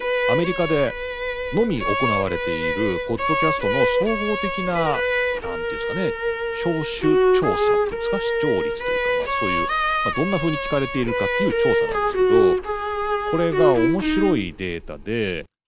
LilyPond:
\new Staff \with { instrumentName = "viola" } { \time 4/4 \tempo 4 = 133 b'4 cis''4 b'2 | cis''4 b'2 cis''4 | b'4 cis''4. b'16 ais'16 b'4 | ais'2.~ ais'8 fis'8~ |
fis'8 gis'4 ais'2 b'8~ | b'8 cis''4 dis''4 cis''4.~ | cis''8 b'4 ais'4 gis'8 fis'4 | gis'2 fis'8 e'8 dis'4 | }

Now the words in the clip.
アメリカでのみ行われているポッドキャストの総合的な、なんていうんですかね、聴取調査っていうんですか、視聴率というか、まあそういう、まあ、どんな風に聞かれているかっていう調査なんですけど、これが面白いデータで、